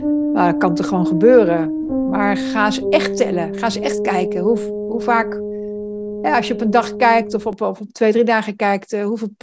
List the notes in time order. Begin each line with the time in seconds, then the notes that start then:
0.00 D4
0.93 D#4
1.88 C4
2.80 G3
3.73 G#3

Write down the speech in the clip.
dat kan toch gewoon gebeuren. Maar ga eens echt tellen. Ga eens echt kijken. Hoe, vaak, als je op een dag kijkt of op, op twee, drie dagen kijkt, uh, hoeveel